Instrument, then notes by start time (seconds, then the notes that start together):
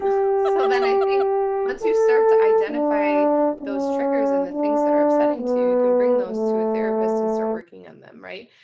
horn
0.00 G4
1.80 A4
2.67 D4
3.60 C#4
4.49 D4
5.37 B3
6.26 A3